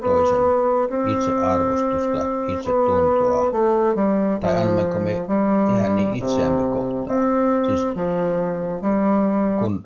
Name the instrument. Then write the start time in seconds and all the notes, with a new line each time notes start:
bassoon
0.00 B3
0.89 C4
2.64 B3
3.52 A3
3.95 G3
4.42 F3
5.27 G3
6.20 C3
7.07 C4
7.95 F3
8.81 G3